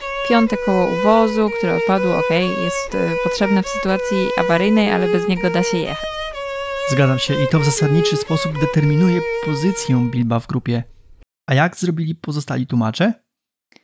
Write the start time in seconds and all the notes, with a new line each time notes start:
0.00 C#5
0.46 B4
1.46 A#4
1.94 B4
2.39 C#5
2.91 B4
3.38 A#4
3.63 C#5
3.86 B4
4.83 G#4
5.35 A#4
5.85 D#5
6.33 C#5
7.27 C5
7.52 A#4
7.76 G#4
8.27 C#5
8.54 B4
8.76 A#4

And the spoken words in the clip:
piąte koło uwozu, które odpadło, ok, jest y, potrzebne w sytuacji awaryjnej, ale bez niego da się jechać. Zgadzam się i to w zasadniczy sposób determinuje pozycję Bilba w grupie. A jak zrobili pozostali tłumacze?